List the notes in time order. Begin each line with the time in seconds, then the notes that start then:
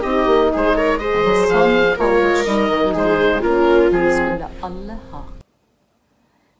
0.00 C4 D#4 G4 D#5
0.26 A#3
0.52 G#3 G#4 C5
0.76 A#4 C#5
0.98 G#4 C5 D#5
1.24 F#3
1.48 F3 F5
1.95 A#3 F4 A#4 C#5
2.21 G#3
2.44 G3 D#4 D#5
2.69 D#3
2.92 G#3 G#4 C5
3.40 A#3 C#4 F4 A#4
3.91 F3 C4 G#4